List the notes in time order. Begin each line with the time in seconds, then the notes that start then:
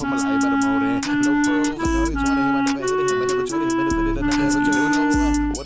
0.01 C#4
1.04 D4
1.76 E4
2.12 C#4
2.79 F#4
3.48 E4
4.18 D4